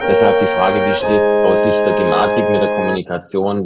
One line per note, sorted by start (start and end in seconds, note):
0.00 1.00 A#3
0.00 0.99 A#4
0.00 0.99 C#5
0.00 0.98 G5
0.99 2.98 G#3
0.99 2.98 D#4
0.99 2.96 C5
0.99 2.97 G#5